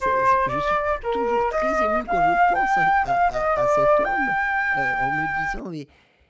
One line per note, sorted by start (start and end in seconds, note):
0.00 0.48 C5
0.48 0.99 D5
1.03 1.51 A#4
1.51 2.02 D#5
2.07 2.54 F5
2.54 3.05 G5
3.06 3.31 F5
3.32 3.56 D#5
3.56 4.04 D5
4.04 5.57 G5